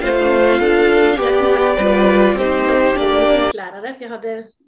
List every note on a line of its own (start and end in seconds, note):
0.00 0.59 A3
0.00 1.16 F4
0.00 0.59 C5
0.00 1.18 F5
0.59 1.18 D4
0.59 1.17 A4
1.16 1.77 B3
1.16 1.75 G4
1.16 1.76 G4
1.16 2.37 D5
1.76 2.33 G3
1.76 2.38 F4
1.76 2.35 B4
2.33 2.92 C4
2.33 2.94 D#4
2.33 3.51 G4
2.33 2.96 C5
2.94 3.51 A#3
2.94 3.51 D4
2.94 3.51 D5